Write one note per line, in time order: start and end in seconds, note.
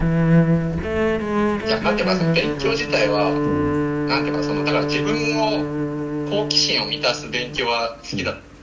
0.00 0.77 E3
0.83 1.19 A3
1.19 1.59 G#3
1.61 1.81 A3
1.82 2.02 G#3
2.02 2.19 F#3
2.19 2.39 E3
2.41 2.57 D3
2.57 2.76 C#3
2.76 7.56 D3